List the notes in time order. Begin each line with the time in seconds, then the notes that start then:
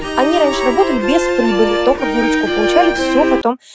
0.00 D#4 G4 D#5 A#5
0.49 E4 C#5
0.78 C5
1.00 F4 A5
1.45 A#3 D5
1.96 D#4 A#4 G5
2.46 A#3 F4 D5
2.96 C4 E4 C5
3.19 G4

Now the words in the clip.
Они раньше работали без прибыли, только выручку получали, все потом